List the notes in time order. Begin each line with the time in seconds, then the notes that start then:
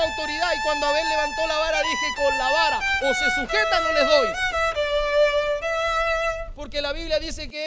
0.00 A5
1.73 G5
1.83 B5
2.15 A5
2.80 G5
3.01 F#5
3.48 E5
4.33 F#5
4.52 E5
4.74 D5
5.61 E5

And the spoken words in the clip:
autoridad y cuando Abel levantó la vara dije con la vara o se sujeta no les doy. Porque la Biblia dice que